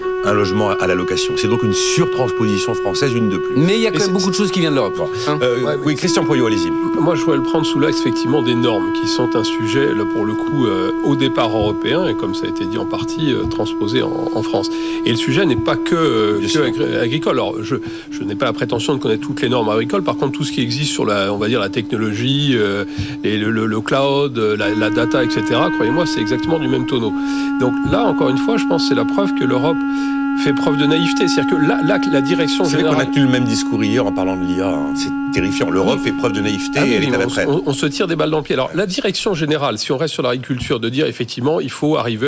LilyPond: \new Staff \with { instrumentName = "clarinet" } { \time 4/4 \tempo 4 = 50 fis'1~ | fis'4 e'2.~ | e'1~ | e'2. d'4~ |
d'1~ | d'8 dis'2 cis'4.~ | cis'1~ | cis'1 | }